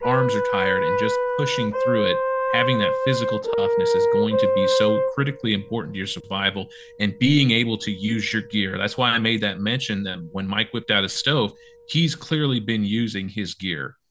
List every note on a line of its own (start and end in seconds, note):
0.01 1.71 B4
1.71 3.42 C5
3.44 4.29 A#4
4.29 5.15 C5
5.15 12.86 A#4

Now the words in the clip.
arms are tired and just pushing through it having that physical toughness is going to be so critically important to your survival and being able to use your gear. That's why I made that mention that when Mike whipped out a stove, he's clearly been using his gear.